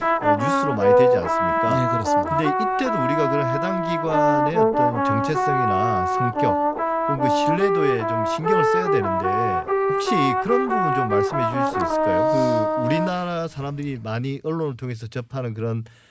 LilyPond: \new Staff \with { instrumentName = "trombone" } { \time 4/4 \tempo 4 = 146 e'8 d'8 cis'4 b4 e'4~ | e'4 d'8 e'8 fis'4 e'4~ | e'2 d'4 a8 d'8 | cis'4 fis'2~ fis'8 d'8~ |
d'8 e'4 d'4 g'4 e'8~ | e'8 a'4 g'8 e'8 fis'4 g'8~ | g'8 fis'4 g'8 fis'4 g'8 e'8 | cis'8 fis'16 e'16 dis'2. | }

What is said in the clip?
어, 뉴스로 많이 되지 않습니까? 네, 그렇습니다. 근데 이때도 우리가 그런 해당 기관의 어떤 정체성이나 성격 혹은 그 신뢰도에 좀 신경을 써야 되는데 혹시 그런 부분 좀 말씀해 주실 수 있을까요? 그 우리나라 사람들이 많이 언론을 통해서 접하는 그런